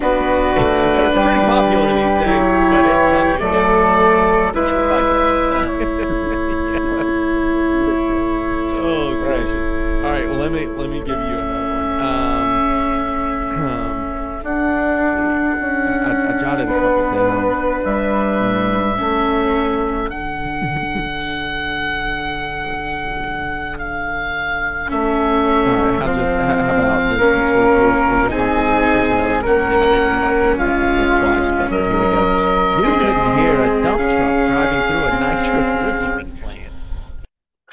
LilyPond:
<<
  \new Staff \with { instrumentName = "oboe" } { \time 4/4 \tempo 4 = 53 b'2 cis''4 d''4 | e''4 cis''2.~ | cis''4.~ cis''16 e''2~ e''16~ | e''8. fis''2. e''16~ |
e''4.~ e''16 fis''2~ fis''16~ | fis''4 f''4 e''4 f''4~ | f''4 gis''4 fis''4 f''4 | dis''2 f''2 | }
  \new Staff \with { instrumentName = "flute" } { \time 4/4 fis'4 g'2 a'4 | b'4 a'2.~ | a'1~ | a'2~ a'8. b'4~ b'16~ |
b'8. a'2.~ a'16~ | a'1 | ais'4 gis'4 ais'4 f'4 | ais'4 gis'2. | }
  \new Staff \with { instrumentName = "viola" } { \time 4/4 d'2 e'4 a4 | e'1~ | e'4.~ e'16 cis'2~ cis'16~ | cis'8. d'2.~ d'16~ |
d'8. cis'4 d'2~ d'16~ | d'2 cis'4 c'4 | cis'4 dis'4 cis'2~ | cis'4 c'4 cis'4 c'4 | }
  \new Staff \with { instrumentName = "bassoon" } { \time 4/4 b8 a8 g4 fis8 e8 fis4 | gis4 a2.~ | a1~ | a8. d'4 cis'4 b4 g16~ |
g8. a4 d2~ d16~ | d2 a4 f4 | ais4 c'4 ais4 gis4 | fis4 gis4 cis2 | }
>>